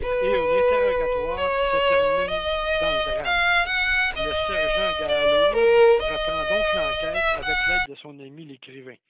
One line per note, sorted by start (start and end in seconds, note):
0.02 1.37 B4
1.37 2.27 C#5
2.27 3.20 D#5
3.24 3.66 F5
3.66 4.12 F#5
4.15 5.08 D#5
5.08 5.53 D5
5.53 5.99 A#4
5.99 7.14 D#5
7.14 7.37 E5
7.42 7.86 F#5